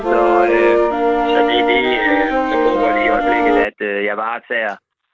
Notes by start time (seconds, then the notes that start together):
0.00 A3 F4 C5 F5
0.45 A#3 A#4 D5
0.90 D4 F5
1.81 D#4 G5
2.04 D4
2.29 C4 C5
2.52 A#3
2.73 G#3 F5
3.19 A#3 D4 A#4
3.43 G#4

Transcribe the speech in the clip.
så, øh, så det er det, øh, der foregår lige i øjeblikket, at øh, jeg varetager